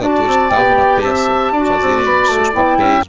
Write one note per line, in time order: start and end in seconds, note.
0.00 0.25 D4
0.00 0.50 F#4
0.00 1.02 D5
0.00 0.49 A5
0.26 0.51 C4
0.49 1.02 B3
0.49 0.99 G5
0.55 1.56 G4
1.00 1.51 C4
1.00 1.52 E5
1.00 2.01 A5
1.51 1.77 D4
1.51 2.52 F#4
1.51 2.78 D5
1.81 2.04 C4
2.04 2.28 B3
2.04 2.27 B5
2.27 2.53 A3
2.27 2.53 A5
2.52 2.78 B3
2.52 3.02 E4
2.52 3.03 G5
2.78 3.03 C#4
2.78 3.03 E5